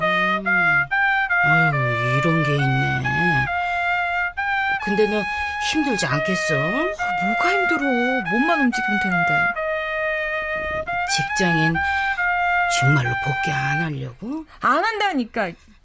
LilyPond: \new Staff \with { instrumentName = "trumpet" } { \time 4/4 \tempo 4 = 138 dis''4 f''4 g''4 f''4 | d''2 fis''4 gis''4 | f''2 g''4 gis''4~ | gis''2 dis''2 |
f''2 fis''4 gis''4 | fis''4 f''4 dis''2~ | dis''4 f''8 g''8 gis''4 g''4 | f''2 g''2 | }